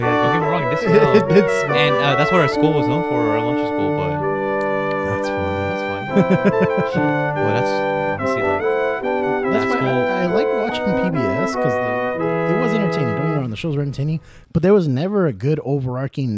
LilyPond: <<
  \new Staff \with { instrumentName = "trumpet" } { \time 4/4 \tempo 4 = 143 d''4 e''2 fis''8 e''8 | d''4 e''4 fis''2~ | fis''2 d''2~ | d''8 g''2. a''8 |
g''8 fis''4 g''2 e''8~ | e''8 fis''4 g''8 fis''8 e''4 g''8~ | g''8 fis''2 e''4 dis''8~ | dis''4 e''2. | }
  \new Staff \with { instrumentName = "horn" } { \time 4/4 a'4. b'8 cis''2 | b'4 a'2.~ | a'2 b'2~ | b'2~ b'8 c''4.~ |
c''4. b'2 g'8~ | g'8 c''4 g'2 b'8~ | b'8 c''4 b'4 g'8 a'8 b'8~ | b'1 | }
  \new Staff \with { instrumentName = "trombone" } { \time 4/4 fis'4 e'4 a'4 ais'4 | fis'8 g'8 fis'8 e'8 d'2~ | d'1~ | d'2~ d'8 e'4.~ |
e'8 d'2. c'8 | d'8 e'4 d'4 e'4.~ | e'4. dis'4 e'4 fis'8~ | fis'4 gis'2. | }
  \new Staff \with { instrumentName = "tuba" } { \time 4/4 d'4 cis'4 a8 g8 fis4 | b4 cis'4 d'2~ | d'4 d4 g2~ | g2~ g8 c'8 b8 a8~ |
a8 d4 g2 c'8 | b8 a4 b4 c'4 b8~ | b8 a4 b8 c'4. b8~ | b4 e2. | }
>>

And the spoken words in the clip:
Yeah, don't get me wrong, it did smell. it did smell. And uh, that's what our school was known for, our elementary school. But That's funny. that was fun. Yeah, shit. Well, that's honestly like That's that why I, I like watching PBS because the it was entertaining. Don't get me wrong, the shows were entertaining, but there was never a good overarching